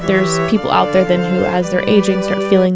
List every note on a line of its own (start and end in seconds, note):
0.00 0.52 E3
0.00 0.53 G4
0.00 0.53 C#5
0.00 0.54 E5
0.52 1.60 D3
0.52 1.60 A4
0.52 1.06 D5
0.52 1.62 F5
1.08 1.59 C5
1.59 2.67 G3
1.59 2.67 G4
1.59 2.66 B4
1.59 2.67 D5